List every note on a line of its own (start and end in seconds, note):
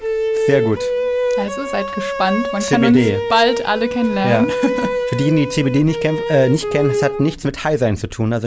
0.00 0.73 A4
0.75 1.47 B4
1.47 2.93 C#5
2.95 3.65 A#4
3.65 5.84 B4
5.87 6.60 A#4
6.60 7.33 G#4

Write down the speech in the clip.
Sehr gut. Also seid gespannt. Man CBD. kann uns bald alle kennenlernen. Ja. Für diejenigen, die CBD nicht, äh, nicht kennen, es hat nichts mit High sein zu tun. Also